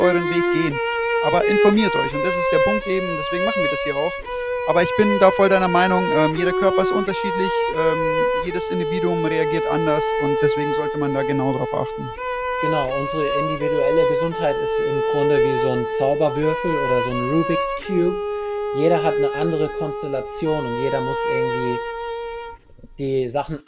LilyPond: \new Staff \with { instrumentName = "violin" } { \time 4/4 \tempo 4 = 85 f'4 ais'4 gis'8 ais'8 c''4 | cis''2 b'2 | ais'4 fis'4 ais'4 b'4 | a'1~ |
a'4~ a'16 b'4 cis''4 b'8.~ | b'16 a'2. b'8.~ | b'16 cis''4 gis'2~ gis'8.~ | gis'4 ais'2. | }